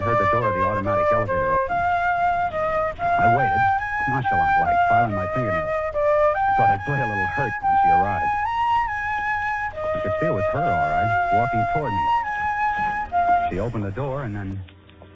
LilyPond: \new Staff \with { instrumentName = "flute" } { \time 4/4 \tempo 4 = 142 d''4 c''4 d''4 c''4 | f''2 dis''4 f''4 | g''4 gis''4 g''4 f''4 | dis''2 d''4 g''4 |
gis''2 g''4 gis''4 | ais''4 gis''2 dis''4~ | dis''4 f''2. | ais''4 gis''2 f''4 | }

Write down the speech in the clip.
heard the door of the automatic elevator open. I waited, nonchalant like, filing my fingernails. I thought I'd play a little hurt when she arrived. I could see it was her, all right, walking toward me. She opened the door and then